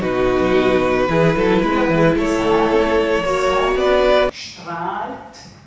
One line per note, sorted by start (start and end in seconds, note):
0.00 1.08 B2
0.00 1.07 D#4
0.00 1.07 F#4
0.00 2.16 B4
1.08 1.35 E3
1.08 3.22 E4
1.08 1.36 G#4
1.36 1.62 F#3
1.36 1.61 A4
1.61 1.88 G#3
1.61 2.15 B4
1.88 2.15 E3
2.16 3.23 A3
2.16 3.23 A4
2.16 3.77 C#5
3.23 3.75 A#3
3.23 4.29 F#4
3.23 3.76 C#5
3.75 4.28 B3
3.75 4.29 B4
3.75 4.29 D5